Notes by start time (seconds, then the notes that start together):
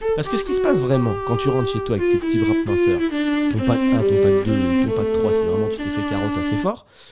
0.01 A4
0.24 G4
0.46 F#4
0.92 G4
1.98 F4
2.22 E4
2.67 F4
2.99 E4
3.10 D4
3.58 C4
3.99 G3
4.47 C4
4.87 A3
5.78 D4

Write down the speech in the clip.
Parce que ce qui se passe vraiment quand tu rentres chez toi avec tes petits wraps minceurs, ton pack 1, ton pack 2 et ton pack 3, si vraiment tu t'es fait carotte assez fort,